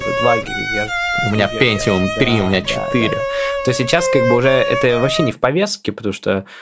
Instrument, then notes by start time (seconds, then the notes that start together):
violin
0.00 C#5
0.45 F#5
0.87 F5
1.31 D#5
2.65 C#5
3.95 C5
4.43 C#5
4.89 D#5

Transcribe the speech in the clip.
уже 2 ГГц. У меня Pentium 3, да, у меня 4. Да, да, да. То сейчас как бы уже это вообще не в повестке, потому что,